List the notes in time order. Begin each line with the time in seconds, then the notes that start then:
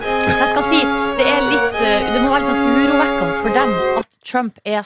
0.00 C4 G#4 D#5 G#5
0.57 C#4 C#5 F5
1.13 C4 A#4 F#5
1.48 A#3
1.71 C4 G#4 D#5 G#5
2.01 F#5
2.29 C#4 C#5 F5
3.42 G#3 C5 D#5
3.74 F#4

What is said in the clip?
hva skal jeg si? Det er litt eh, Det må være litt sånn urovekkende for dem at Trump er